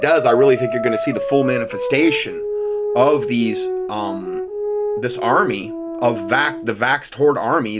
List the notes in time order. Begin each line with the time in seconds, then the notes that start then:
0.00 D#5
0.56 E5
1.12 C#5
1.69 B4
1.96 A4
2.24 G#4
3.36 F#4
3.93 E4
4.21 F#4
4.47 G#4
5.04 F#4
5.59 E4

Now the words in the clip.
does, I really think you're going to see the full manifestation of these um, this army of the vaxxed horde army